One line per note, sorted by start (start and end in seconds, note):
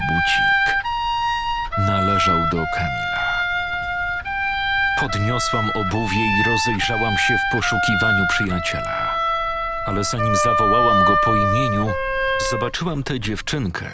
0.00 0.83 G5
0.83 1.68 A#5
1.71 2.54 E5
2.54 4.23 F5
4.24 5.08 G5
5.08 5.92 E5
5.93 6.78 A5
6.79 7.61 G5
7.61 8.46 F5
8.48 10.17 E5
10.17 11.86 D5
11.86 12.70 C5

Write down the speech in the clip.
bucik. Należał do Kamila. Podniosłam obuwie i rozejrzałam się w poszukiwaniu przyjaciela. Ale zanim zawołałam go po imieniu, zobaczyłam tę dziewczynkę